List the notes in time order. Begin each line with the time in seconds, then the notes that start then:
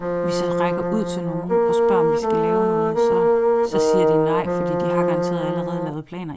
0.00 F3
1.48 A#3
2.21 A3
2.94 A#3
3.70 D#3
4.43 F3